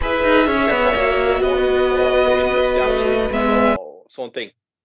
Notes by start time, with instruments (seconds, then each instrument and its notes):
0.01 cello E4, viola G#4, violin B4 E5
0.24 cello D#4
0.46 cello C#4, violin C#5
0.70 cello B3
0.95 cello A#3, viola F#4
1.40 cello B3, violin B4 D#5
2.82 cello A3
3.30 cello G#3, viola B3, violin E5